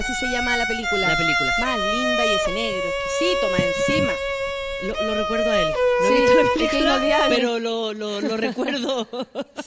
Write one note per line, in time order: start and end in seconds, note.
0.00 0.82 F#5
0.82 1.64 F5
1.64 2.46 D#5
2.46 4.92 C#5
4.94 5.74 D#5
5.74 6.56 B4
6.59 7.36 D#5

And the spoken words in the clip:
así se llama la película. La película. Más linda y ese negro, exquisito, más encima. Lo, lo recuerdo a él. No Sí, he visto la película, pero lo, lo, lo recuerdo